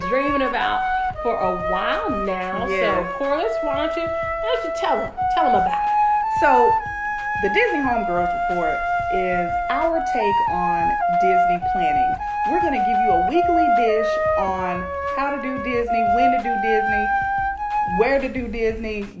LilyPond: \new Staff \with { instrumentName = "flute" } { \time 4/4 \tempo 4 = 106 cis''4 fis''4 dis''2 | cis''2 e''2~ | e''4 fis''4 gis''4 a''4 | gis''2 f''2~ |
f''4. fis''8 ais''8 gis''4 f''8~ | f''8 fis''4 gis''4 fis''4 f''8~ | f''8 dis''4 cis''2~ cis''8 | f''4 g''2 gis''4 | }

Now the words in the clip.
dreaming about for a while now. Yes. So, Corliss, why don't you why don't you tell them tell them about it? So, the Disney Homegirls Report is our take on Disney planning. We're going to give you a weekly dish on how to do Disney, when to do Disney, where to do Disney,